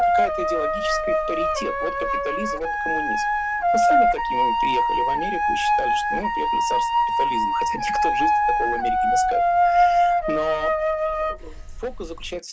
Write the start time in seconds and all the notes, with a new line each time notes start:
0.00 F5
0.26 D#5
1.55 C#5
2.62 G#5
3.61 F5
4.16 A#5
5.17 G#5
6.22 A#5
7.77 G#5
8.80 F#5
9.32 F5
10.21 D#5